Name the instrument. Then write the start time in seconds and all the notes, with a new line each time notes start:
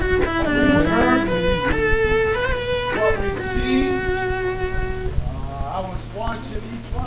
cello
0.00 F#4
0.25 E4
0.45 D4
0.85 E4
1.26 B4
1.71 A4
2.34 B4
2.44 C5
2.51 B4
2.96 A4
3.15 G4
3.37 F#4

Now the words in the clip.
what we have heard, what we've seen. Uh, I was watching each one.